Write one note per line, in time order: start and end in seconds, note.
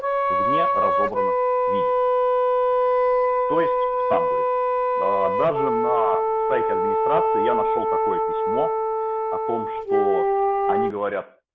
0.00 1.09 C#5
1.13 5.49 B4
5.49 9.84 A4
9.84 10.90 G4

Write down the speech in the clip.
в неразобранном виде. То есть в тамбуре. А, Даже на сайте администрации я нашел такое письмо о том, что они говорят,